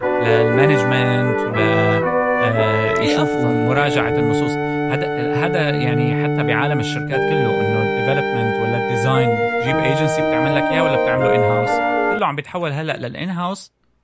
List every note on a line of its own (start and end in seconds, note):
0.00 0.24 B3
0.00 1.54 D4
0.00 0.50 F#4
0.00 1.52 B4
0.24 0.50 A3
0.50 1.54 G3
0.50 1.25 G4
1.25 1.51 A4
1.52 2.03 E3
1.52 2.01 G4
1.52 2.55 B4
1.52 2.03 E5
2.01 2.54 B3
2.01 2.52 F#4
2.01 2.52 D5
2.52 3.01 C#4
2.52 7.12 A4
2.52 3.03 E5
2.59 3.06 E4
3.01 4.03 D4
3.01 9.66 D4
3.01 7.11 F#5
4.10 7.09 D3
7.09 9.13 G3
7.09 10.69 A#4
7.09 9.14 G5
9.13 9.64 A#3
9.13 9.64 F5
9.64 10.17 D#3
9.64 11.65 D#4
9.64 11.17 G5
10.17 10.43 D#4
10.43 10.68 D4
10.68 10.92 C4
10.68 11.69 C5
10.92 11.17 A#3
11.19 11.69 G#3
11.19 12.19 F5
11.65 12.19 A#3
11.65 12.15 D4
11.65 11.94 A#4
11.94 12.19 G#4